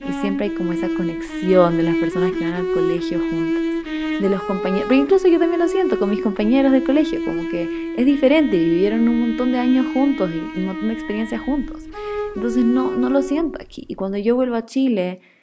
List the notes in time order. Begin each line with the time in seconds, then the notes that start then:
0.00 C#4
0.44 E4
1.28 D#4
1.69 E4
2.11 F#4
2.33 E4
2.55 F#4
2.98 E4
3.85 D#4
4.22 G#4
5.10 F#4
6.39 E4
8.07 D#4
11.92 G#4
12.34 F#4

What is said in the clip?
Y siempre hay como esa conexión de las personas que van al colegio juntas, de los compañeros. Pero incluso yo también lo siento con mis compañeros del colegio, como que es diferente, vivieron un montón de años juntos y un montón de experiencias juntos. Entonces no, no lo siento aquí. Y cuando yo vuelvo a Chile,